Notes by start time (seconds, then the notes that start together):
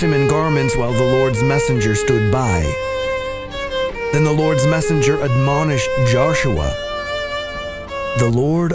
0.00 G#4
0.43 A#4
0.90 C5
1.32 A#4
1.75 G#4
2.42 A#4
2.61 C5
3.51 C#5
3.69 C5
3.94 A#4
4.40 C5
4.81 G#4
5.26 C#5
5.68 C5
6.56 D5
7.88 C#5